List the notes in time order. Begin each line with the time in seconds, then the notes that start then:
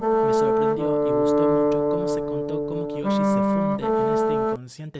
0.00 A3
0.76 D3
3.03 G3
3.80 A3